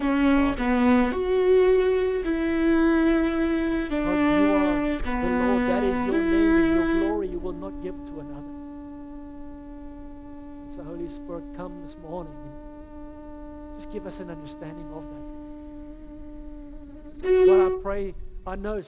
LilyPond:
\new Staff \with { instrumentName = "viola" } { \time 4/4 \tempo 4 = 108 cis'4 b4 fis'2 | e'2. d'4~ | d'4 b2 e'4~ | e'4 d'2.~ |
d'1~ | d'1~ | d'1~ | d'2. fis'4 | }